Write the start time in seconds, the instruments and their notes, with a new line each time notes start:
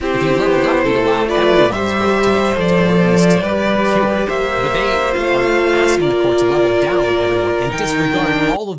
0.00 cello C4, viola E4, violin G4 C5
0.44 cello B3
0.84 cello A3, violin A4
1.27 viola F4, violin B4 D5
1.70 cello G3, viola G4, violin C5 E5
2.55 cello F3, viola A4, violin D5
3.41 cello G3, viola G4, violin B4
4.26 cello A#3, violin C5 E5
5.12 cello A3, viola F4, violin F5
5.98 cello A#3, violin A#4 D5
7.68 cello D#3, viola D#4, violin G5
8.12 viola D4